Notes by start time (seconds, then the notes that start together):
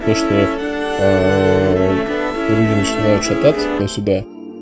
0.00 C#4 E4 A4 E5
0.57 D4 F#5
1.20 D3
1.75 A3 C#4 E5
2.06 B3 D4
2.34 C#4 E4
2.65 A3 C#4
2.95 D4
3.22 C#4 E4 G#4
3.55 B3 D4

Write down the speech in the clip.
То, что а, люди начинают шататься туда-сюда,